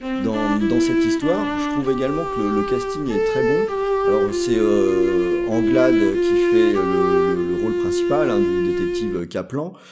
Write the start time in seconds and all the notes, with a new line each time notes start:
0.00 C4
0.33 D4
0.60 E4
1.21 D4
1.85 G4
3.09 A4
3.67 G4
4.30 F4
5.51 E4
6.13 F4
6.74 G4
7.35 F4